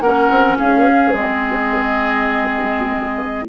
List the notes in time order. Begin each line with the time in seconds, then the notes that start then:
0.00 A#3 C#4 A#4 F#5
0.30 C4
0.57 C#4 G#4 F5
1.13 G#3 C4 D#5